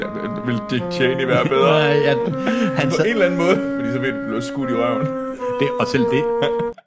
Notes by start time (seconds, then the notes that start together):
0.00 G#3
0.76 F3
1.52 A#3
2.29 C4
3.08 C#4
4.59 C4
5.37 B3
5.95 A#3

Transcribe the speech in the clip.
Vil Dick Cheney være bedre? Nej, ja, han På sad, en eller anden måde, fordi så vil du blive skudt i røven. det, og selv det...